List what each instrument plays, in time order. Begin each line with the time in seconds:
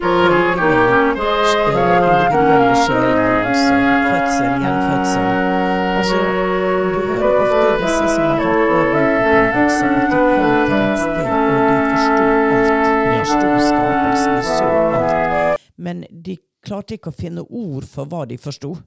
0.00 bassoon F3, clarinet F4, oboe A#4, flute C#5
0.30 oboe G#4
0.56 bassoon A#3, clarinet D#4, oboe G4
0.87 clarinet C#4
1.14 bassoon G#3, clarinet G#4, oboe C5
1.20 flute D#5
1.72 bassoon F3, oboe C#5, flute F5
2.01 oboe C5
2.30 bassoon A#3, clarinet C#4, oboe A#4, flute F#5
2.59 flute F5
2.87 bassoon C4, clarinet D#4, flute D#5
3.16 oboe G#4
3.42 bassoon C#4, clarinet C#4, flute F5
4.02 bassoon C#3
4.60 bassoon F#3, oboe A#4, flute F#5
6.05 clarinet F#4, flute C#5
7.19 bassoon B3, oboe B4, flute D5
7.49 bassoon A3
7.79 bassoon G#3, clarinet E4, flute E5
8.37 bassoon A3, oboe A4, flute C#5
8.66 bassoon B3
8.91 bassoon C#4, flute E5
9.21 bassoon A3, clarinet C#4
9.51 bassoon D4, clarinet D4, flute F#5
9.78 bassoon C#4
10.09 bassoon B3, oboe B4
10.38 bassoon A3
10.68 bassoon G3, flute E5
10.98 bassoon E3
11.23 bassoon A3, clarinet C#4, oboe A4
13.25 bassoon D3, clarinet D4, flute F#5
13.84 clarinet C#4
14.42 bassoon E3, clarinet B3, flute E5
14.71 clarinet A3
14.97 clarinet B3, oboe G#4
15.30 flute D5